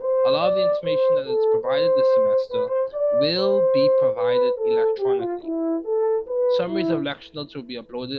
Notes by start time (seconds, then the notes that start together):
0.00 C5
0.40 D5
0.83 C5
1.25 A4
1.63 C5
2.49 B4
2.68 C5
2.92 D5
3.34 C5
4.16 B4
4.57 A4
4.98 G4
5.19 F4
5.43 E4
5.84 A4
6.26 B4
6.66 E4